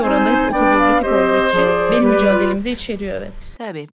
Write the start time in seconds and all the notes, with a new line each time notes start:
0.00 C4 D#4 C5 G#5
0.51 B3 D4 D5 G5
0.78 F5
1.02 C4 G4 C5 D#5
1.50 F3 G#4 D5
2.00 G3 G4 B4
2.30 F4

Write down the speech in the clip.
oranda hep otobiyografik olduğu için benim mücadelemi de içeriyor evet. Tabii.